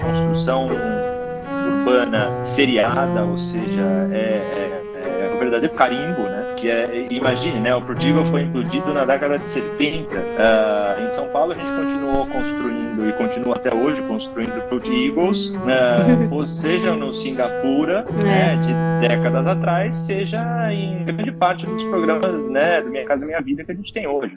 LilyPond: \new Staff \with { instrumentName = "double bass" } { \time 4/4 \tempo 4 = 83 e4 b4 cis'4 b,4 | f4 g4 gis4 ais4 | b2 b,4 e4 | fis4 gis4 ais4 b4 |
cis'4 d'4 b4 c'4 | b8 a8 g8 fis8 e4 a4 | b4 e2.~ | e2 a2 | }